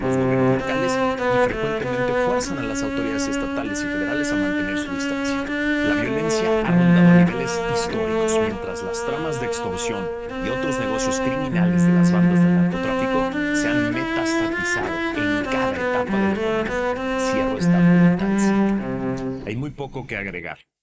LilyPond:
\new Staff \with { instrumentName = "cello" } { \time 4/4 \tempo 4 = 99 c4 c'4 b8 a8 b4 | cis'2 d'2 | cis'4 d'4 a4 f4 | ais4 a4 ais2~ |
ais4 c'2 f4~ | f4 c'4 d'4 e'4 | f'8 e'8 d'8 c'8 b8 g8 a8 b8 | c'4 f4 g4 c4 | }